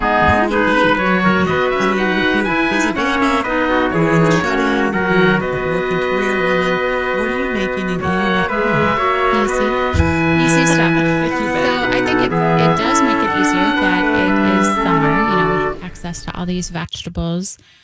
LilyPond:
<<
  \new Staff \with { instrumentName = "oboe" } { \time 4/4 \tempo 4 = 122 gis'4 b'4 cis''4 dis''8 e''8 | fis''4 gis''4 fis''8 e''8 dis''4 | cis''2 fis''4 dis''4~ | dis''1~ |
dis''16 fis''4 e''2 dis''8.~ | dis''16 gis''2~ gis''8. fis''4~ | fis''4 e''2 fis''4~ | fis''4 e''4. d''4. | }
  \new Staff \with { instrumentName = "trumpet" } { \time 4/4 dis'4 gis'8 b'4 ais'8 b'4~ | b'2 cis''4 b'8 fis'8 | gis'4 fis'4 ais'4 b'4~ | b'1~ |
b'16 cis''4 b'4 cis''4 b'8.~ | b'2.~ b'8 fis'8 | b'8 a'8 gis'4 a'2 | b'2 a'2 | }
  \new Staff \with { instrumentName = "clarinet" } { \time 4/4 b4 dis'4 fis'2~ | fis'4 e'8 dis'8 cis'4 dis'4 | e'8 dis'8 cis'4 fis'2~ | fis'1~ |
fis'4~ fis'16 gis'4 fis'4.~ fis'16~ | fis'16 e'2.~ e'8. | dis'4 b4 e'4 d'4~ | d'2 cis'4 fis'4 | }
  \new Staff \with { instrumentName = "cello" } { \time 4/4 gis2 fis4 b8 cis'8 | dis'4 e'4 ais4 b4 | e4 ais4 fis4 b4~ | b1~ |
b16 ais4 gis4 ais4 b8.~ | b16 e2~ e8. b4 | b,4 e4 cis'4 d'8 cis'8 | b8 a8 g4 a4 d4 | }
>>